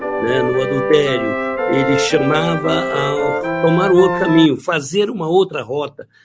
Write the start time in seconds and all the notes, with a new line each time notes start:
0.00 B3 D4 G4 D5
0.25 A3 A4
0.50 G3 G4 B4
1.03 C4 C5 E5
1.56 B3 A4 F5
1.84 A3
2.08 B3 G4 D5 G5
2.63 C4 C5 E5
2.89 A#3
3.16 A3 D4 F5
3.41 E3 E4 G5
3.94 F3 F4 A5
4.23 E4